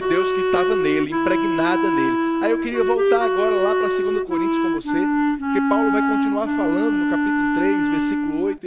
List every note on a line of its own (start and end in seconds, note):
0.00 1.07 F#4
1.09 2.70 E4
2.71 2.96 F#4
2.96 3.19 G4
3.19 4.26 F#4
4.26 4.80 E4
4.84 5.37 D4
5.37 6.41 C#4
6.41 8.56 D4